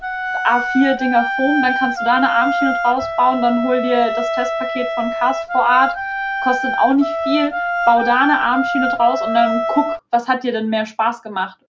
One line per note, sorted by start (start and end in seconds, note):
0.00 0.98 F#5
0.98 1.95 G5
1.95 2.95 F5
2.96 5.46 E5
5.47 5.94 F5
5.94 6.94 G5
7.00 7.50 E5
7.50 7.96 F5
7.96 8.46 G5
8.50 8.97 F5
8.97 9.97 E5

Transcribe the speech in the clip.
A4-Dinger Foam, dann kannst du da eine Armschiene draus bauen, dann hol dir das Testpaket von Cast for Art, kostet auch nicht viel, bau da eine Armschiene draus und dann guck, was hat dir denn mehr Spaß gemacht?